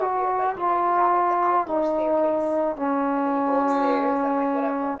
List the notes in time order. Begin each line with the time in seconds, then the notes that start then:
0.00 F#4
0.56 F4
1.67 D#4
2.76 C#4